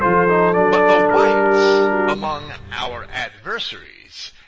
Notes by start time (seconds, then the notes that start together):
0.00 F3 F4 A4 C5
0.28 D#4
0.53 F#3 D4 D5
1.10 G3 A#4
1.37 G4
1.91 F#4